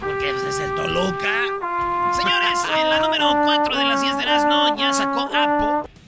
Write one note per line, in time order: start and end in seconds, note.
0.01 1.61 G4
1.61 2.67 F4
2.68 3.18 D#4
3.18 3.71 D4
3.72 4.25 C#4
4.25 4.77 D4
4.77 5.30 C#4
5.31 5.84 D4